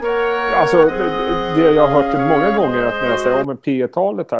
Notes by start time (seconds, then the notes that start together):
0.00 A#3 A#4 C#5 F#5
0.87 C4 G#4 D#5
1.75 C#4 F5
2.17 C#5
2.58 G#3 C5 D#5
3.02 F#4